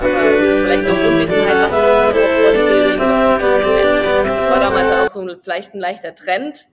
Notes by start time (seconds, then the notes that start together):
0.00 B3 D4 F#4 B4
0.21 A3
0.39 G3 G4
0.83 F#3 E4 C#5
1.04 E3
1.27 F#3 D4 A4 D5
1.47 C#4 F#5
1.68 G#3 B3 E5
1.74 B4
2.11 A3 E4 A4 C5
2.54 B3 D4 D5
2.78 G4
2.97 C4 E5
3.40 G3 B3 D5
3.62 A3 C4
3.81 B3 D4
4.04 G3 B3
4.23 C4 E5
4.45 B3
4.68 A3 A4 F#5